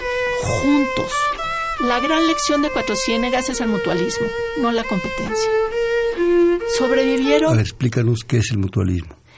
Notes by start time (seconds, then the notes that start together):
0.00 B4
0.45 C5
1.11 D5
1.38 E5
1.77 D5
2.65 C5
3.52 A#4
4.83 C5
5.28 A4
5.71 A#4
6.16 F4
6.60 A#4
7.24 A4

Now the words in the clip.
juntos. La gran lección de Cuatro Ciénegas es el mutualismo, no la competencia. Sobrevivieron. Ahora explícanos qué es el mutualismo.